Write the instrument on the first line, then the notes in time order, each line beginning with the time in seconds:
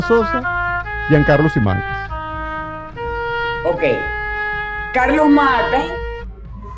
oboe
0.00 F4
0.19 E4
0.42 F4
0.84 G#4
1.67 G4
2.08 D#4
2.95 A#4
3.76 G#4
4.99 A#4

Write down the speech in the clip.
Sosa, Giancarlo Simancas. Ok. Carlos Mata,